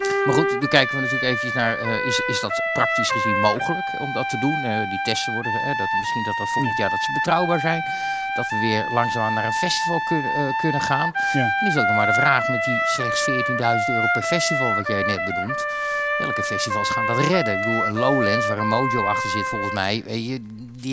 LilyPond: \new Staff \with { instrumentName = "trumpet" } { \time 4/4 \tempo 4 = 97 g'4 d''2 b'4 | e''4 c''8. g''2~ g''16~ | g''8. a''4 ais''4 a''4 g''16~ | g''4.~ g''16 a''2~ a''16~ |
a''2 g''4 f''4 | e''4 d''4 f''4 e''4 | d''8 e''16 f''16 d''2 c''4 | e''4 d''4 c''2 | }